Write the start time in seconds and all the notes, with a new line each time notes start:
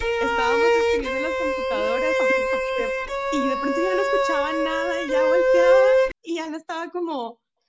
0.00 A#4
1.04 C5
3.07 C#5
5.08 C5